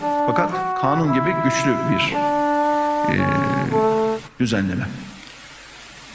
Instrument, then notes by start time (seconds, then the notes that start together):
trombone
0.00 D4
0.51 F#4
1.06 E4
2.12 D4
3.16 C#4
3.68 A3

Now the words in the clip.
fakat kanun gibi güçlü bir e, düzenleme.